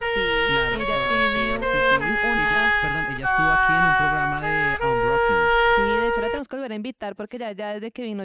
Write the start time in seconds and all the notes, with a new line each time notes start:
0.01 A#4
0.78 C#5
1.61 C5
1.99 G#4
3.22 F#4
4.41 G#4
4.79 A#4